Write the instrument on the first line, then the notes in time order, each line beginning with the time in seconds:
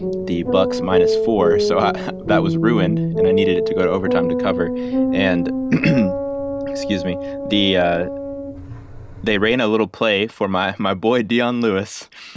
tuba
0.00 F#3
0.45 B3
0.89 A3
1.38 G#3
1.80 F#3
2.26 E3
3.13 A3
4.05 B3
4.91 C4
5.82 C#4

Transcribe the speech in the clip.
the Bucks minus four, so I, that was ruined, and I needed it to go to overtime to cover. And excuse me, the uh, they ran a little play for my my boy Dion Lewis,